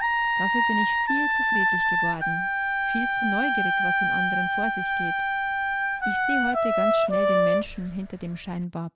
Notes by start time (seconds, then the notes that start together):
0.00 A#5
1.06 A5
2.19 G5
6.00 F#5
6.54 E5
7.09 D5